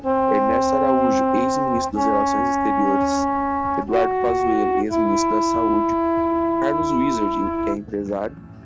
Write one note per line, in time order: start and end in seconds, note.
0.00 1.91 C4
1.91 3.84 C#4
3.87 4.83 F#4
4.85 7.76 E4